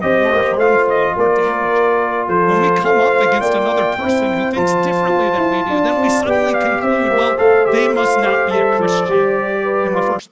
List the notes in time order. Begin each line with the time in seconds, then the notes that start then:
0.00 C4 G4 C5 D#5
0.32 A#3
0.56 A3 F4 F5
0.89 D#5
1.15 A#3 A#4 D5
2.27 F3 A4 C5
2.82 A3 C5 F5
3.40 A#3 D5 G5
3.98 C4 E4 C5
4.54 F3 F4 A5
5.07 F4
5.37 E4
5.69 D4 D5
5.95 C4
6.24 B3 G4 G5
6.53 F5
6.81 C4 C5 E5
7.09 A#3
7.37 A3 A4 F5
7.65 G4 E5
7.94 F4 F5
8.24 G4
8.50 G3 A4 E5
8.78 F3 D5
9.08 G3 G4
9.63 B4
9.93 F4